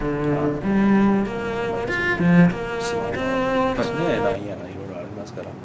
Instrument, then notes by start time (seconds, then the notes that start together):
cello
0.00 D3
0.63 G3
1.26 A#3
1.88 F4
2.19 F3
2.51 A#3
3.15 C4
3.76 A#3